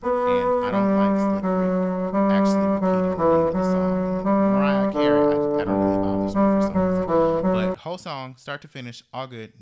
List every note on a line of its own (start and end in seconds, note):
0.02 0.71 B3
0.71 1.41 G3
1.42 2.12 F#3
2.12 2.80 G3
2.80 3.15 F#3
3.16 3.52 E3
3.53 4.23 F#3
4.24 4.92 G3
4.92 5.63 D3
5.65 6.33 G2
6.33 6.68 G3
6.73 7.06 F#3
7.06 7.41 E3
7.42 7.75 F#3